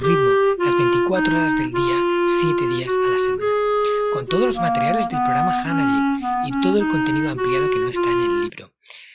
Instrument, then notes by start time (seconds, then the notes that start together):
clarinet
0.01 G4
0.57 F4
1.12 D#4
1.72 F4
2.84 F#4
3.38 G#4
4.27 F#4
4.53 A#3
5.10 B3
5.64 C#4
6.20 B3
6.48 C#4
6.76 D#4
7.34 F#4
7.92 F4